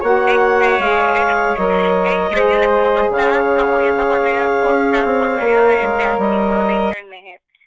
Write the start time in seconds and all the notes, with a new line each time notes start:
0.00 A#3 F#4 C#5 F#5
0.78 G#3 G#4 F5
1.56 F#3 A#4 D#5
2.30 G#3 G#4 C5
3.09 C#3 C#5 F5
4.62 C#4
5.04 C4
5.39 A#3 A#4
5.81 G#3
6.17 G3 D#5